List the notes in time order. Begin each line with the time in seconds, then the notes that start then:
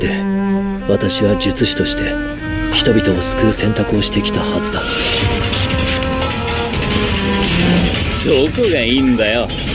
0.00 G3
0.80 C4
1.58 D4
2.39 D#4
2.76 D4
3.15 C4
3.55 A#3
3.94 G#3
4.73 A#3
5.54 C4
6.31 A#3
6.71 G#3
7.10 G3
7.48 F3